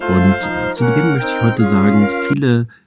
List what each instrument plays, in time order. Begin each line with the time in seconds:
0.00 bassoon A3, saxophone F4, clarinet C5, trumpet F5
0.38 bassoon F3, saxophone D#4
0.76 bassoon A#3, saxophone C#4, clarinet A#4, trumpet F#5
1.18 bassoon C4, saxophone D#4, trumpet G5
1.55 bassoon C#4, saxophone F4, clarinet G#4, trumpet F5
1.97 clarinet A#4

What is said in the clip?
Und äh, zu Beginn möchte ich heute sagen, viele